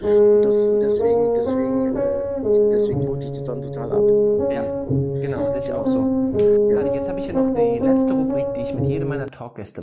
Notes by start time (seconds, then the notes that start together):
0.02 G#3
0.98 A#3
1.45 C4
1.94 C#4
2.43 G#3
2.92 C#3
3.90 G#3
4.38 C#4
4.89 C#3
5.35 C#4
5.83 C4
6.33 G#3
6.80 C#4
7.34 C4
7.54 A#3
7.80 C4
8.27 C#4
8.78 C#3